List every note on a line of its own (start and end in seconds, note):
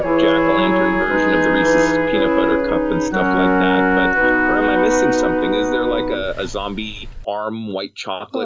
0.00 0.55 E3
0.00 1.06 E4
0.00 3.10 G#4
0.00 1.03 C#5
0.55 1.07 F#3
1.07 1.59 G#3
1.07 2.09 D#4
1.07 3.12 B4
1.59 2.10 E3
2.09 3.11 C#3
2.09 2.61 E4
2.64 3.13 D#4
3.10 4.14 F#3
3.10 4.16 C#4
3.10 6.20 F#4
3.10 4.14 A#4
4.14 6.25 B2
4.14 6.23 D#4
4.14 6.21 B4